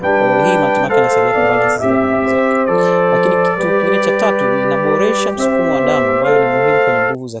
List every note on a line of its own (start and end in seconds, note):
0.00 0.88 G3
0.00 0.89 D4
0.00 0.88 B4
0.00 0.89 G5
0.88 1.33 A3
0.88 1.78 A4
0.88 1.32 C5
0.88 1.78 F5
1.34 1.80 B3
1.34 1.77 D5
1.77 2.68 C4
1.77 2.67 G4
1.77 2.22 E5
1.77 2.65 E5
2.24 3.56 C5
2.65 3.56 F3
2.65 3.57 A4
2.65 5.34 D5
3.56 5.35 G3
3.56 6.26 G4
3.56 5.35 B4
5.37 5.80 C4
5.37 7.15 C5
5.37 6.24 E5
5.80 6.25 B3
6.24 7.15 A3
6.24 7.15 A4
6.24 7.13 F5